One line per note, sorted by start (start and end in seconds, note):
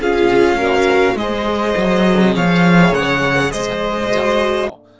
0.00 1.15 C#4
0.00 0.59 F4
0.00 0.57 G#4
0.00 1.17 F5
0.57 1.17 F#4
0.57 1.15 A#4
1.15 1.74 G#3
1.15 4.11 G#4
1.15 2.34 C5
1.15 2.34 D#5
1.76 2.35 F#3
2.34 2.91 F3
2.34 3.52 C#5
2.34 2.94 F5
2.91 3.50 C#3
2.91 3.51 F#5
3.51 4.70 G#3
3.51 4.69 C5
3.51 4.68 D#5
4.11 4.70 F#4